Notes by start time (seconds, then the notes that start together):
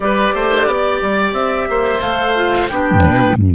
0.00 G3 G4 B4 D5
0.33 A3 C5
0.66 B3 D5
1.01 G3
1.32 C4 E5
1.69 A#3 C5
2.00 A3 A4 F5
2.35 F4
2.68 B3 D4 G4 G5
3.02 B4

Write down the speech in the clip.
Change it up. There we go.